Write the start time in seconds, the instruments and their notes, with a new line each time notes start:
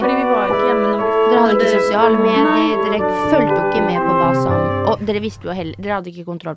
0.00 tuba B3, trombone F#4, horn B4, trumpet D5
0.51 tuba G#3, trombone E4
0.97 tuba A3, horn A4, trumpet C#5
1.48 tuba G#3, horn B4, trumpet E5
1.97 tuba A3, horn A4, trumpet C#5
2.72 tuba G3
2.97 tuba F#3, trombone D4, trumpet D5
3.24 tuba D3
3.47 tuba G3, horn G4, trumpet B4
3.74 tuba F3
3.94 tuba E3, trombone C4, trumpet C5
4.23 tuba C3
4.46 tuba G2, trumpet D5